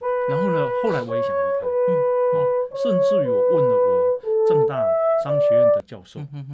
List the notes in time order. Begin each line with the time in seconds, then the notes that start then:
0.01 B4
1.07 C#5
1.62 B4
2.71 C#5
3.24 B4
4.23 A4
4.71 E5
5.27 D5